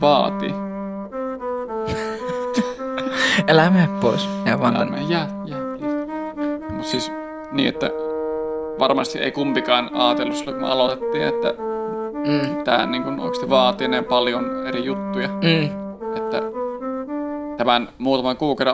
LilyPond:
\new Staff \with { instrumentName = "bassoon" } { \time 4/4 \tempo 4 = 109 g2 c'8 b8 a4 | b4 c'4 g2~ | g2 c'8 d'8 dis'8 d'8 | dis'2 dis2~ |
dis4 dis'4 d'4 c'4 | ais4 a4 d'4 e'4 | b8 g8 a8 b8 c'4 g4~ | g4 a4 b8 c'8 d'4 | }